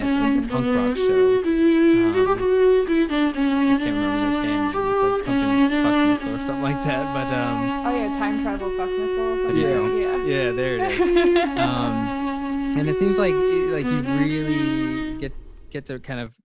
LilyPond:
\new Staff \with { instrumentName = "viola" } { \time 4/4 \tempo 4 = 126 cis'4 b4 fis'4 e'4~ | e'8 fis'16 g'16 fis'4 e'8 d'8 cis'4 | d'2 g'4 cis'4 | d'4 cis'2.~ |
cis'2 fis'2~ | fis'2. f'4 | cis'2. fis'4~ | fis'4 b8 cis'8 dis'2 | }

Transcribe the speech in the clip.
at, at the Mhm. punk rock show. Um, I can't remember that band name. It's like something fuck missile or something like that. But um, Oh yeah, time travel fuck missile or something. Yeah. yeah. yeah, there it is. um and it seems like like you really get get to kind of